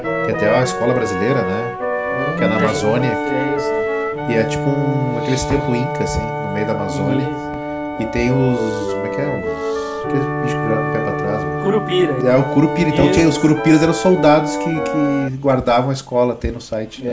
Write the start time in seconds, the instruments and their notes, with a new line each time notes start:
0.00 tuba E3, trombone A#3, horn C#5, trumpet E5
0.29 trombone B3, horn B4, trumpet D#5
0.60 tuba F#3, trombone F#4, horn A#4, trumpet C#5
1.78 tuba B3, horn B4, trumpet D5
2.06 tuba C#4
2.35 tuba D4, trombone E4, horn A4, trumpet E5
2.67 tuba C#4, trumpet F#5
2.81 trumpet G5
2.94 tuba D4, trombone D4, trumpet F#5
3.55 tuba A3, trumpet E5
3.85 trombone C#4
4.12 tuba D3, trombone D4, trumpet F#5
7.05 tuba D4
7.96 tuba C#4
8.25 tuba B3, horn B4
8.55 tuba A3
8.83 tuba G3, trumpet E5
9.41 tuba A3, trombone C#4, horn A4
9.74 trumpet D5
10.02 tuba D3, trombone F#4
11.79 horn F#4
12.34 trombone D4, horn A4, trumpet F#5
12.97 tuba D4
13.54 tuba C#4, trombone E4, trumpet G5
14.12 trombone D4, tuba D4, trumpet F#5
14.45 horn B4
14.72 tuba A#3, trombone C#4, horn C#5